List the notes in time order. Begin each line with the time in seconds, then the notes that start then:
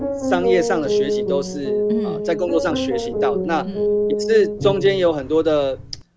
0.00 C#4
0.20 C4
0.41 A#3
0.84 G#3
1.25 F#3
1.63 G#3
2.47 C#4
2.70 C4
2.90 A#3
3.12 G#3
3.32 F#3
3.74 G#3
4.60 C#3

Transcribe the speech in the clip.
商业上的学习都是啊、在工作上学习到的。那也是中间有很多的